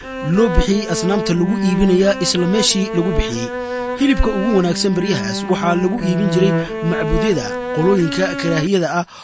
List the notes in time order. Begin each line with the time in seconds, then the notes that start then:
0.02 C4
0.34 B3
0.70 A3
1.33 G3
2.02 C4
2.35 B3
2.68 A3
3.32 B3
3.99 C4
4.65 G3
6.00 E3
6.67 A3
7.32 B3
8.00 C#4